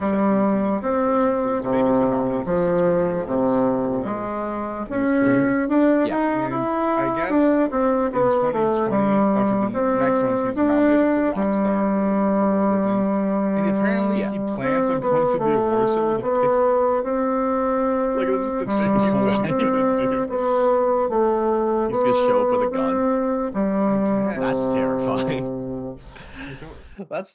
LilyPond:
\new Staff \with { instrumentName = "bassoon" } { \time 4/4 \tempo 4 = 74 g4 c'4 c4 f4 | c4 gis4 cis'4 d'8 dis'8 | e'4 d'8 c'8 b8 a8 g4 | c'4 d'4 g2~ |
g2 c'8 b8 a4 | b4 c'2 g4 | c'4 b4 a4 b4 | c'4 g4 c2 | }